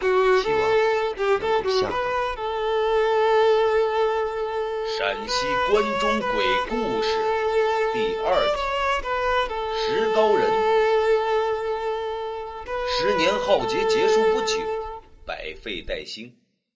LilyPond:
\new Staff \with { instrumentName = "violin" } { \time 4/4 \tempo 4 = 128 fis'4 a'4. g'8 a'8 fis'8 | b'4 a'2.~ | a'2.~ a'16 b'8.~ | b'16 cis''4 b'4 a'4.~ a'16~ |
a'4.~ a'16 d''8 cis''4 b'8.~ | b'16 a'2.~ a'8.~ | a'2. b'4~ | b'4 a'2. | }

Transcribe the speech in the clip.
希望能够吓到你。陕西关中鬼故事第二集：石膏人。十年浩劫结束不久，百废待兴，